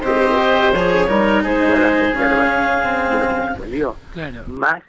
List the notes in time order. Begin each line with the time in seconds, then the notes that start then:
0.00 C4 G4 C5 D#5
0.72 F3 G#4 C#5
1.07 G3 D#4 A#4
1.42 G#3 G#4 C5
2.12 C#3 C#4 F5
2.83 C4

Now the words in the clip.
que devolver todas las señas, todas las reservas de lo que se suspendió, más